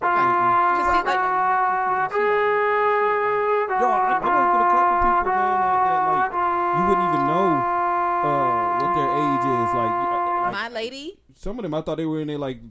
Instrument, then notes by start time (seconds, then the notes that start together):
trombone
0.02 F4
1.05 F#4
2.11 G#4
3.68 F#4
4.22 F4
5.25 F#4
6.32 F4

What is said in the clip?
Right. mm-mm. We 'Cause work see, with like- a lady in her fifties, and she don't look like it. She look like Yo, I, I work with a couple people, man, that, that like you wouldn't even know uh what their age is. Like, uh, like My lady, some of them I thought they were in their like